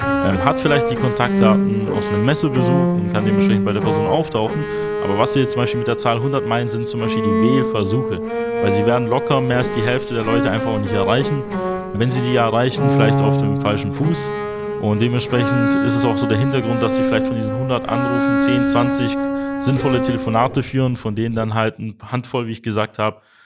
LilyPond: \new Staff \with { instrumentName = "double bass" } { \time 4/4 \tempo 4 = 94 cis'8 c'8 ais8 gis8 g4 gis4 | f4 g4 dis4 gis4~ | gis2. a4~ | a4 ais2 gis4 |
cis'8 c'8 ais8 gis8 fis4 gis4 | cis2 gis2 | cis'2 c'2 | cis'2. c'4 | }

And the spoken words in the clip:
ähm, hat vielleicht die Kontaktdaten aus einem Messebesuch und kann dementsprechend bei der Person auftauchen. Aber was wir jetzt zum Beispiel mit der Zahl 100 meinen, sind zum Beispiel die Wählversuche, weil sie werden locker mehr als die Hälfte der Leute einfach auch nicht erreichen. Wenn sie die erreichen, vielleicht auf dem falschen Fuß. Und dementsprechend ist es auch so der Hintergrund, dass sie vielleicht von diesen 100 Anrufen 10, 20 sinnvolle Telefonate führen, von denen dann halt ein Handvoll, wie ich gesagt habe,